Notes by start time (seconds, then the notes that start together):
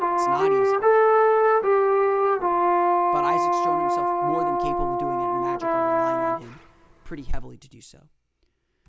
0.00 F4
0.39 G4
0.82 A4
1.62 G4
2.40 F4
5.60 E4